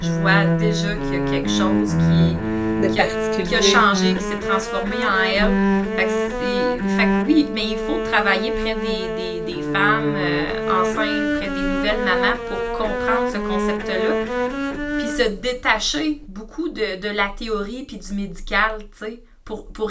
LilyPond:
\new Staff \with { instrumentName = "cello" } { \time 4/4 \tempo 4 = 126 e2 cis4 gis,4 | e,4 a,4~ a,16 a4 gis8.~ | gis16 fis8 gis8 a8 ais8 b8 a8 g8.~ | g16 a4 b4 g4 a8.~ |
a1 | d2 a4 d'4 | cis'4 b4 ais4 b4 | gis4 a4 b8 cis'8 d'4 | }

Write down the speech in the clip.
Je vois déjà qu'il y a quelque chose qui, De qui, a, particulier. qui a changé, qui s'est transformé en elle. Fait que, fait que oui, mais il faut travailler près des, des, des femmes euh, enceintes, près des nouvelles mamans pour comprendre ce concept-là. Puis se détacher beaucoup de, de la théorie puis du médical, tu sais, pour, pour